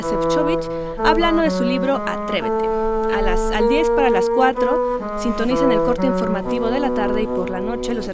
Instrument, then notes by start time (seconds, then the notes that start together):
bassoon
0.00 E3
0.96 A3
1.18 G#3
1.43 F#3
1.91 G#3
2.39 A3
3.56 A#3
4.54 B3
4.99 G#3
5.48 E3
5.97 F#3
6.42 B2